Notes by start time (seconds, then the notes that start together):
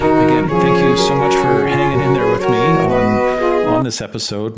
0.00 D#3 D#4 F#4 A#4
0.47 F3 C#4 G#4 C#5
0.96 F#3 A#4
1.19 F#4
1.42 C#3 G#4
1.68 F4
1.93 F#3 F#4 A#4
2.16 G#4 B4
2.39 F#4 A#4 C#5
2.63 E3
2.87 B3 B4 D#5
3.37 F4 G#4
3.62 D#4